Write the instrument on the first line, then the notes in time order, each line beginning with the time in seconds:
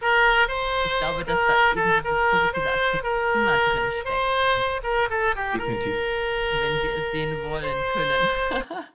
oboe
0.01 A#4
0.48 C5
1.27 A#4
1.75 A4
2.04 A#4
2.53 C5
3.03 A#4
4.04 C5
4.83 A#4
5.09 A4
5.35 G4
5.58 A#4
7.62 C5